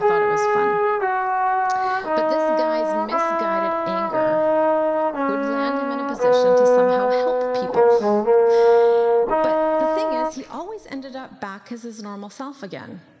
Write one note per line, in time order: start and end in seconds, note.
0.00 1.01 G#4
1.01 2.04 F#4
2.04 3.08 D#4
3.10 4.11 E4
4.11 5.13 D#4
5.13 6.17 C#4
6.17 7.73 B3
7.74 7.99 A#3
7.99 8.23 G#3
8.23 9.27 A#3
9.29 10.33 D#4